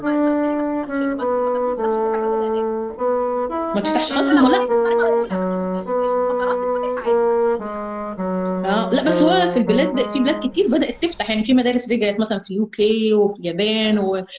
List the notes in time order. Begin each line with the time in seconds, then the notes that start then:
0.00 D4
0.87 C#4
1.18 B3
1.76 A3
2.97 B3
3.49 E4
3.83 D#4
4.09 C#4
4.40 B3
4.67 A#3
5.29 F#3
5.85 B3
7.04 A#3
7.58 G#3
8.17 F#3
9.05 F3
9.66 F#3
9.92 G#3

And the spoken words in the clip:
إن الدنيا ما تفتحش الم- المطارات ما تفتحش دي حاجة الوحيدة قلقاني. ما تفتحش يعني خالص ما هو لا. تفضل مقفولة بس ال- ال- المطارات تتفتح عادي ما عنديش مشكلة. آه لا بس هو في البلاد في بلاد كتير بدأت تفتح. يعني في مدارس رجعت مثلا في UK وفي اليابان و...